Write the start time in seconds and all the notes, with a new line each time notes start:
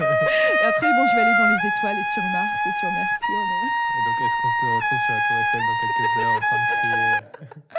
0.00 D#5
0.81 F5
1.58 G#5
3.21 A#5
4.80 G#5
5.59 A#5
6.40 G#5